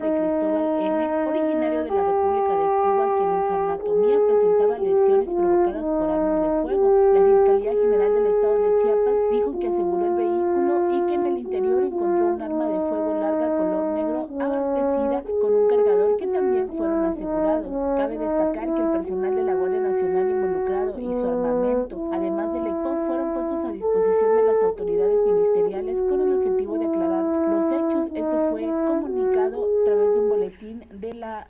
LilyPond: \new Staff \with { instrumentName = "horn" } { \time 4/4 \tempo 4 = 63 dis'2 g'2 | gis'4 g'8 f'8 dis'4 g'4 | gis'2 f'2 | fis'8 f'8 dis'2 cis'4 |
gis'4 fis'8 e'8 dis'8 cis'8 dis'8 e'8 | fis'2 b4 e'4~ | e'4 a'4 gis'4 fis'4 | e'4. dis'8 e'8 fis'8 gis'4 | }